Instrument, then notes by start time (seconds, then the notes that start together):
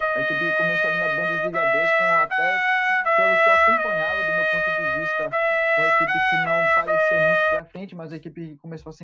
trumpet
0.00 D#5
1.53 E5
2.30 F#5
3.04 E5
3.78 D#5
5.31 E5
6.07 F#5
6.46 E5
6.87 D#5